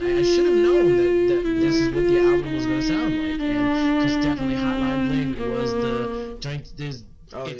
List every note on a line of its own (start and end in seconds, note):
0.00 1.44 F4
1.44 1.93 E4
1.93 2.42 F4
2.44 3.39 D#4
3.39 4.36 D4
4.36 5.34 C4
5.39 6.36 A#3